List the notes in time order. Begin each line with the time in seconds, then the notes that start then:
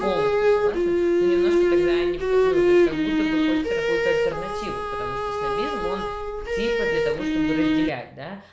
0.00 G#4
0.74 F4
2.20 F#4
2.54 F4
2.92 D#4
3.64 A#4
4.31 G#4
6.46 A#4
7.18 D#4